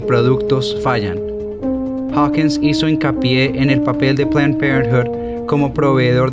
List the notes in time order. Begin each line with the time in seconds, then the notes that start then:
0.00 G#3
1.61 C4
2.11 D4
2.62 D#4
3.15 C4
3.65 D4
4.21 D#4
4.71 A#3
5.73 D#3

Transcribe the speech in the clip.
productos fallan. Hawkins hizo hincapié en el papel de Planned Parenthood como proveedor